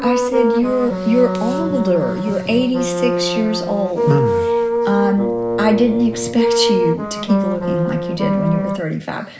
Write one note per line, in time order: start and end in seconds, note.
0.00 0.30 B3
0.31 0.61 A#3
0.62 0.89 G#3
0.89 2.71 F#3
2.73 3.94 F3
3.95 5.15 A#3
5.15 6.36 A#2
6.36 6.96 A#3
6.96 7.26 G#3
7.26 7.57 G3
7.60 8.17 F3
8.17 8.78 G3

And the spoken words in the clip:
I said, "You're you're older. You're 86 years old." Um, I didn't expect you to keep looking like you did when you were 35,